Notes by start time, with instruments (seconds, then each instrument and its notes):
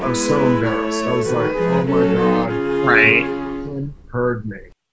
0.00 cello G#3, viola B3, violin E4 B4
0.62 viola A3, cello A3, violin C#5
1.23 cello D#3, violin F#4 B4
1.53 cello F3, viola G#3, violin G#4
1.85 cello F#3, viola A3, violin C#4 A4
2.18 viola B3, violin D#4
2.47 cello C#3, viola C#4, violin F4 G#4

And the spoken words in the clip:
I was so embarrassed. I was like, oh my God. Right. Heard me.